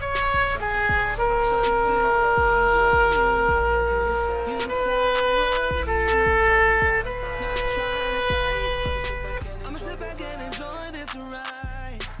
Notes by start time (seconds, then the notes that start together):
0.00 C#5
0.59 G#4
1.17 A#4
4.68 B4
5.86 A4
7.05 B4